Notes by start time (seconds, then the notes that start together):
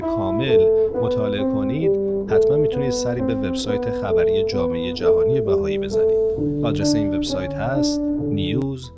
0.01 E4
0.47 A3
0.94 B3
1.37 C4
1.80 G3
2.28 A3
2.72 B3
3.18 C4
3.66 B3
4.08 A3
4.52 B3
5.01 A3
5.45 G3
5.91 A3
6.37 D3
6.80 D4
7.28 C#4
7.73 D4
8.19 D3